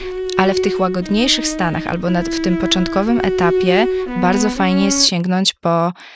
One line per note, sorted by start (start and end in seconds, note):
0.00 1.01 F#4
1.01 2.03 D#4
2.06 3.06 E4
3.06 4.06 F#4
4.06 4.55 B3
4.55 5.06 C#4